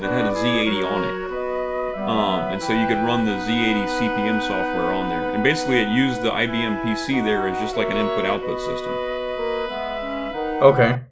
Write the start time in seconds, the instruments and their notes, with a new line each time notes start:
0.00 bassoon B3, clarinet D4, oboe F#4, flute D5
0.32 clarinet E4, oboe G#4
0.64 bassoon F#3, clarinet F#4, oboe A#4, flute C#5
1.28 bassoon B3, oboe B4, flute D#5
1.93 bassoon G3, clarinet B3, flute E5
2.24 bassoon F#3
2.56 bassoon E3, clarinet E4, flute G5
3.22 bassoon B3, clarinet D#4, flute F#5
6.44 clarinet E4, bassoon E4, flute G#5
7.08 bassoon D#4, clarinet F#4, flute F#5
7.72 bassoon A#3, oboe C#5, flute E5
8.40 bassoon B3, oboe B4, flute D#5
9.36 bassoon A#3
9.66 bassoon G#3, clarinet B3, flute E5
10.01 clarinet C#4
10.30 bassoon D#3, clarinet D#4, flute F#5
10.64 bassoon E3, clarinet B3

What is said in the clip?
that had a Z80 on it. Um, and so you could run the Z80 CPM software on there. And basically, it used the IBM PC there as just like an input output system. okay.